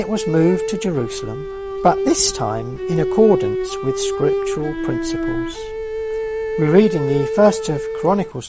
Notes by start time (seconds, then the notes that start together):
0.00 A4
0.94 G4
2.77 F#4
3.68 G4
4.61 E4
5.54 A4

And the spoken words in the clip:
it was moved to Jerusalem, but this time in accordance with scriptural principles. We read in the first of Chronicles